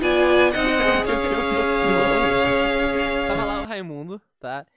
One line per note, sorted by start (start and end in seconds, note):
0.00 0.53 B3
0.00 0.52 F4
0.00 0.53 D5
0.00 0.51 G#5
0.51 1.04 C4
0.51 0.81 D#4
0.51 1.04 D#5
0.51 1.03 F#5
0.81 3.65 G#4
1.04 3.65 C#4
1.04 3.65 C#5
1.04 3.65 F5